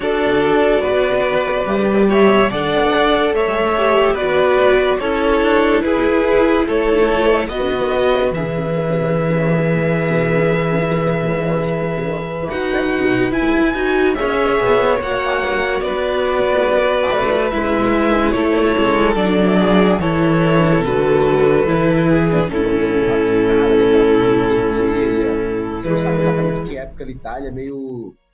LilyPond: <<
  \new Staff \with { instrumentName = "violin" } { \time 4/4 \tempo 4 = 72 d''2~ d''8 e''8 fis''4 | e''4 d''4 cis''4 b'4 | cis''4 dis''4 e''2~ | e''2. fis''4 |
gis''4 e''4 fis''4 d''4~ | d''4 e''4 cis''4 d''4 | cis''4 b'2 a'4~ | a'2. b'4 | }
  \new Staff \with { instrumentName = "violin" } { \time 4/4 a'4 b'4. cis''8 d''4 | cis''4 b'4 a'4 gis'4 | a'4 b'2.~ | b'1~ |
b'4 cis''2 b'4~ | b'2 a'4. gis'8 | a'2~ a'8 gis'8 e'4~ | e'1 | }
  \new Staff \with { instrumentName = "viola" } { \time 4/4 fis'2 g'4 a'4~ | a'8 g'8 fis'4 e'2~ | e'4 fis'4 gis'2~ | gis'2. fis'4 |
e'8 fis'8 gis'4 fis'2~ | fis'4 e'2 d'4 | e'4 fis'4 e'8. d'16 cis'4~ | cis'2. gis4 | }
  \new Staff \with { instrumentName = "cello" } { \time 4/4 d'4 b4 g4 d'4 | a4 b4 cis'8 d'8 e'4 | a4 b4 e2~ | e2. dis'4 |
e'8 dis'8 cis'8 b8 ais4 b4~ | b8 a8 gis4 a8 gis8 fis4 | e4 d4 e4 a,4~ | a,2. e4 | }
>>